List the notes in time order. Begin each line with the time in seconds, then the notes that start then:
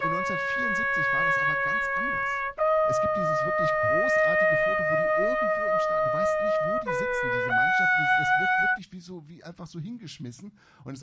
0.00 C#5
2.58 D#5
6.86 B4
7.49 F#5